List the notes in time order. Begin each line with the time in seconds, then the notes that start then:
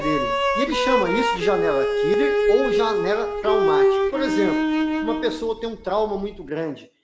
0.00 C#5
0.70 B4
1.04 A#4
1.39 G#4
3.45 G4
4.12 D#4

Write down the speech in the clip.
dele. E ele chama isso de janela killer ou janela traumática. Por exemplo, uma pessoa tem um trauma muito grande,